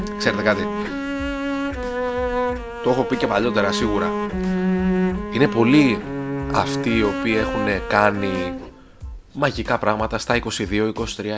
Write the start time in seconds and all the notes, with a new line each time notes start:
0.00 G#3
0.88 C#4
1.74 B3
2.56 A#3
3.44 G#3
4.31 F#3
5.15 G#3
6.02 C#3
6.87 C#4
7.28 C4
7.73 A#3
8.15 C4